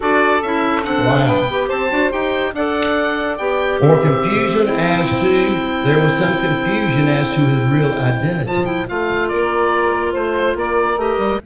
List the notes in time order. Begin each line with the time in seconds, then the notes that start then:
0.00 D4 F#4 A4 D5
0.42 C#4 E4 E5
0.82 C4 D4 F#5
1.26 B3 B4 G5
1.49 G4
1.67 C4 C5 A5
1.89 D4 F#4
2.11 D#4 G4 G5
2.54 D4 A4 D5 F#5
3.37 B3 G4 G5
3.79 C4 C5 E5
4.65 E4 G5
8.45 F3 F4 A5
8.64 E4 G5
8.87 A3 F4 F5
9.28 A#3 A#4 D5
10.11 A3 C5
10.55 A#3 A#4 D5
10.95 A3 G4 D#5
11.18 G3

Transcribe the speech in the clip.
Wow. Or confusion as to there was some confusion as to his real identity. Yeah. Thank you, Jesus.